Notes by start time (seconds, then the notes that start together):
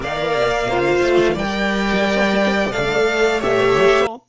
0.00 A#3 A#4 D5 F5
0.69 F4 C5
1.02 A3
1.33 G3 A#4 D5 G5
2.72 A3 A4 F5
3.38 G4 C#5 E5